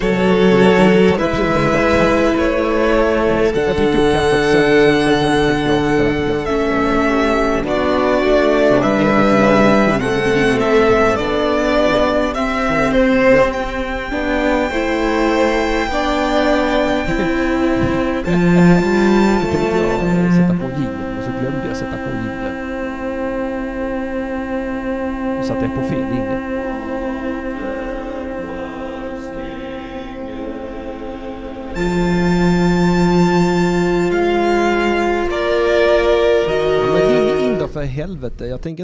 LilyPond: <<
  \new Staff \with { instrumentName = "violin" } { \time 4/4 \tempo 4 = 51 cis''4 e''4 cis''4 fis''4~ | fis''4. e''4 d''4 e''8~ | e''8 fis''8 e''8 d''4 e''8 c''8 g''8~ | g''2.~ g''8 a''8~ |
a''4. g''2~ g''8~ | g''1~ | g''2. a''4~ | a''4 f''4 d''4 dis''4 | }
  \new Staff \with { instrumentName = "violin" } { \time 4/4 a'4 b'4. a'4.~ | a'2 g'8 fis'4 b'8~ | b'8 a'4. g'2~ | g'8 c''4 d''4 c''4.~ |
c''1~ | c''1~ | c''1~ | c''2 ais'2 | }
  \new Staff \with { instrumentName = "viola" } { \time 4/4 fis'4 e'2 d'4~ | d'4. cis'4 d'4.~ | d'8 c'4 d'4 c'4. | d'8 e'4 d'4 e'4 f'8~ |
f'4. e'2~ e'8~ | e'1~ | e'2. f'4~ | f'2. fis'4 | }
  \new Staff \with { instrumentName = "cello" } { \time 4/4 fis4 gis4 a4 d4~ | d4. a4 b8 a8 g8~ | g8 a4 b4 c'4. | b8 a4 b4 c'4 f8 |
g8 a8 f8 c'2~ c'8~ | c'1~ | c'2. f4~ | f4 gis4 ais4 dis4 | }
>>